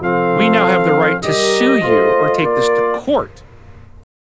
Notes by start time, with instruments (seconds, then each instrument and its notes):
0.00 tuba F3, trombone C4, horn A4, trumpet F5
1.22 tuba G3, trombone G4, horn A#4, trumpet D#5
1.81 tuba A3, trombone F4, horn C5
2.40 tuba A#3, horn A#4, trumpet D5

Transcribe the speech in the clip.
we now have the right to sue you or take this to court.